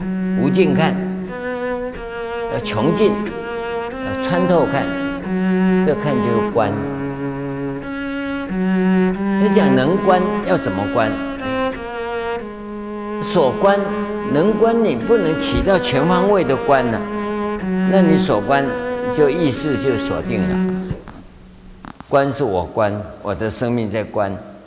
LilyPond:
\new Staff \with { instrumentName = "cello" } { \time 4/4 \tempo 4 = 92 fis2 b4 ais4 | gis4 ais4 c'4 cis'4 | fis4 gis4 cis2 | cis'4 fis4 g4 gis4 |
cis'4. c'8 ais4 gis4~ | gis2. cis'4 | b4 ais4 gis4 fis4 | b2 cis'4 fis4 | }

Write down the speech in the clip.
无尽看，要穷尽，要穿透看，这看就是观。你讲能观要怎么观？所观能观，你不能起到全方位的观呢、那你所观？就意识就锁定了，观是我观，我的生命在观，